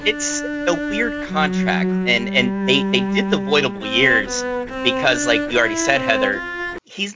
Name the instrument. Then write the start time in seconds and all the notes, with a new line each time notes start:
cello
0.00 D4
1.29 F#3
2.13 G3
3.81 C4
4.25 B3
4.69 C4
5.07 D4
5.52 E4
5.93 C4
6.33 F4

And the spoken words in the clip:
it's a weird contract, and and they they did the voidable years because, like you already said, Heather, he's